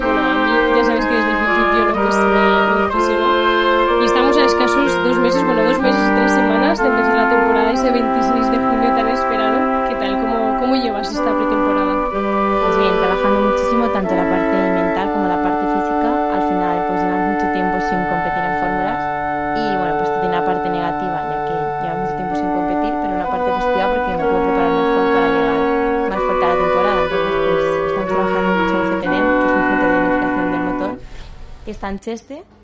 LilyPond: <<
  \new Staff \with { instrumentName = "flute" } { \time 4/4 \tempo 4 = 62 c''4. d''8 dis''4 c''4 | d''4 c''4 ais'4 a'4 | g'2.~ g'8 d''8~ | d''2~ d''8 e''4 fis''8~ |
fis''1~ | fis''1~ | fis''2. d''4 | cis''2 b'2 | }
  \new Staff \with { instrumentName = "oboe" } { \time 4/4 g'4 gis'4 ais'4 c''4~ | c''8 ais'4 a'8 g'4 f'4 | e'2.~ e'8 g'8~ | g'8 b'2 a'4.~ |
a'1~ | a'1 | b'4 cis''2 b'4~ | b'4 ais'4 fis'2 | }
  \new Staff \with { instrumentName = "clarinet" } { \time 4/4 dis'4. f'8 g'4 f'4~ | f'4. dis'8 d'4 c'4~ | c'2.~ c'8 d'8~ | d'8 g'2 e'4 d'8~ |
d'1~ | d'1~ | d'4 cis'2 fis'4 | g'4 fis'8 e'8 d'2 | }
  \new Staff \with { instrumentName = "bassoon" } { \time 4/4 c'8 ais8 gis4 g4 a4 | ais4 f4 g4 a8 ais8 | c'2.~ c'8 b8~ | b8 g8 a8 b4 cis'4 d'8~ |
d'2~ d'8 d4.~ | d2. d'4 | b4 ais2 b4 | e4 fis4 b,2 | }
>>